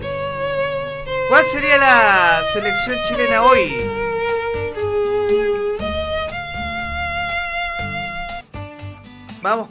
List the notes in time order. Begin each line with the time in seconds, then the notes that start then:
0.02 C#5
1.05 C5
1.60 C#5
2.12 D#5
2.61 F5
2.90 D#5
3.15 C#5
3.39 C5
3.67 A#4
4.75 G#4
5.79 D#5
6.31 F5